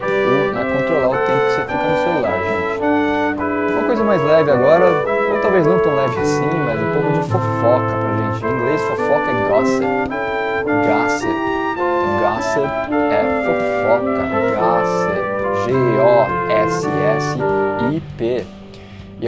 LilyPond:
<<
  \new Staff \with { instrumentName = "trumpet" } { \time 4/4 \tempo 4 = 107 d''4 e''4 fis''4 g''4 | e''4 fis''4 b'4 cis''4 | d''4 e''8 d''8 cis''4 b'4~ | b'4 a'2 c''4 |
d''4 e''8 f''8 g''4 f''4 | ais''4 a''4. g''8 f''4~ | f''4 e''4 d''2 | c''2 d''4 ais'4 | }
  \new Staff \with { instrumentName = "horn" } { \time 4/4 b'4 c''2 b'4 | a'2 gis'4 ais'4 | b'2 a'2 | gis'4 e'2 a'4~ |
a'8 g'4. a'2 | g'4 c''8 d''8 e''4 d''4~ | d''4. c''4. b'4 | g'4 a'2 g'4 | }
  \new Staff \with { instrumentName = "trombone" } { \time 4/4 g'2 a'4 d'4 | e'4 d'4 e'2 | fis'4 e'2 fis'4 | e'8 d'8 c'2 e'4 |
d'4 c'8 d'8 e'4 d'4 | g'4 f'4 e'4 a'4 | g'4. a'16 ais'16 a'4 g'8 f'8 | e'4 f'4 fis'4 d'4 | }
  \new Staff \with { instrumentName = "tuba" } { \time 4/4 g4 c'4 a4 b4 | cis'4 d'2 cis'4 | b8 a8 gis4 a4 d4 | e4 a,2 a4 |
b4 c'4 cis'4 d'4 | e'4 f'4 cis'4 d'8 c'8 | b4 c'4 f4 g4 | c4 f8 e8 d4 g4 | }
>>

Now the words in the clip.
o, né, controlar o tempo que você fica no celular, gente. Uma coisa mais leve agora, ou talvez não tão leve assim, mas um pouco de fofoca pra gente. Em inglês, fofoca é gossip. Gossip. Então, gossip é fofoca, gossip, G-O-S-S-I-P. E